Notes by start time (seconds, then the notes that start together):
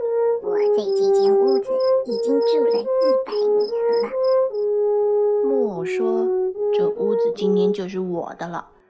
0.00 A#4
0.42 G#4
0.83 G4
1.65 C5
2.08 A#4
2.84 C5
3.28 G#4
3.68 A#4
4.10 C5
4.50 G#4
5.74 F#4
6.54 G#4
6.96 A#4
7.38 G#4